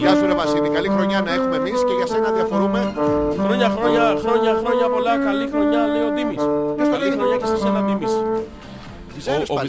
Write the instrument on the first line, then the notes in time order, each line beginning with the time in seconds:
bassoon
0.00 D4
0.41 D3
0.84 G3
1.27 C4
1.69 B3
2.07 A3
2.49 G3
2.95 D3
3.36 G3
3.80 D3
4.22 A3
4.63 B3
5.06 C#4
5.51 D4
6.35 D3
6.76 D4
6.96 C#4
7.18 B3
7.40 A3
7.59 G3
8.00 A3